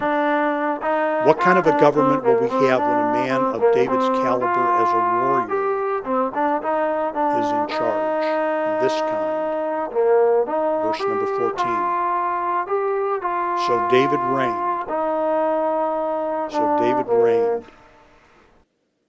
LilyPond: \new Staff \with { instrumentName = "trombone" } { \time 4/4 \tempo 4 = 109 d'4. dis'4 f'8 d'8 c'8 | ais8 c'8 d'4 c'8 ais8 c'4 | f'2 g'4 c'8 d'8 | dis'4 d'4 dis'2~ |
dis'2 ais4 dis'4 | g'4 f'2 g'4 | f'2. dis'4~ | dis'2 d'4 ais4 | }